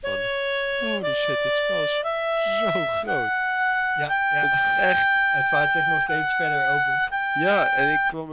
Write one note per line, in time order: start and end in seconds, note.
0.03 1.02 C#5
1.02 2.03 D5
2.03 3.05 E5
3.06 4.07 F#5
4.08 6.07 G5
6.07 7.09 F#5
7.10 8.12 G5